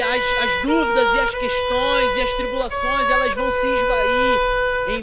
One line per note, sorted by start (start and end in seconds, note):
0.00 0.67 B4
0.67 1.32 A#4
1.32 2.65 B4
2.69 3.36 C#5
3.36 5.00 B4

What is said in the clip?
as, as dúvidas e as questões e as tribulações, elas vão se esvair em